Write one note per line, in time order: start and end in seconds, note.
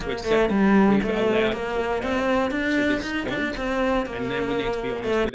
0.00 0.24 A#3
0.24 0.49 A3
0.49 1.00 G3
1.03 1.52 A3
1.52 2.02 A#3
2.02 2.50 C4
2.50 3.01 D4
3.02 3.27 D#4
3.28 3.53 D4
3.57 4.06 C4
4.06 5.03 A#3
5.03 5.28 A3